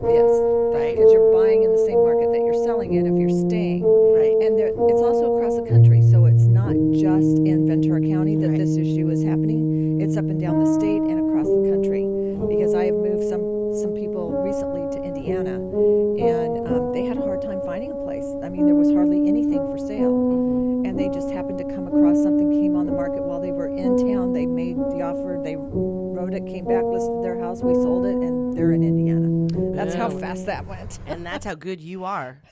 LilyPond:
\new Staff \with { instrumentName = "tuba" } { \time 4/4 \tempo 4 = 63 ais4 a4 ais4 f4 | a4 ais4 ais,4 dis4~ | dis2. dis'4 | g4 gis2 cis'4 |
fis8 gis8 ais8 b8 cis'4. d'8~ | d'8 cis'8 b4 cis'4 d'4 | cis'4 b4 cis'4 fis4 | ais4 b4 e4 fis4 | }